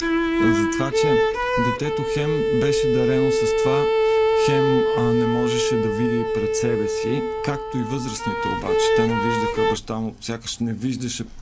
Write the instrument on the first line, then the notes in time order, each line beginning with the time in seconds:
violin
0.01 E4
0.91 A4
1.33 B4
1.83 A4
8.17 A#4
8.66 A4
9.09 A#4
9.55 A4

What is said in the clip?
За това, че детето хем беше дарено с това, хем а, не можеше да види пред себе си, както и възрастните обаче. Те не виждаха баща му, сякаш не виждаше